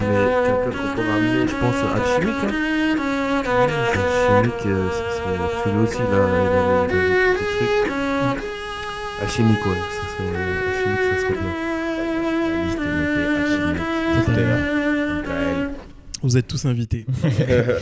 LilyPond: \new Staff \with { instrumentName = "cello" } { \time 4/4 \tempo 4 = 122 b4. cis'8 dis'4 cis'4 | b8 cis'8 dis'4 cis'4 b8 ais8 | b4 ais2. | b2 fis'4 gis'4 |
cis'4 gis'2.~ | gis'4 fis'2 e'4~ | e'2 d'2 | e'4 d'2 cis'4 | }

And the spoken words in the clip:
Mais quelqu'un qu'on peut ramener, je pense, Alchimique, hein. Yes. Alchimique, euh, ça serait. Parce que lui aussi, il a, il avait, il a vécu des trucs. Mm. Alchimique, ouais, ça serait. Alchimique, ça serait bien. Très bien. La liste est notée. Alchimique, Totalement. Mister, MKL. Vous êtes tous invités.